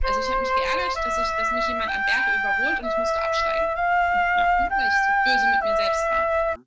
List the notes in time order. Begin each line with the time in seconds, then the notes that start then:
0.03 C5
0.95 E5
1.87 G5
2.82 E5
3.75 F5
4.69 G5
5.61 E5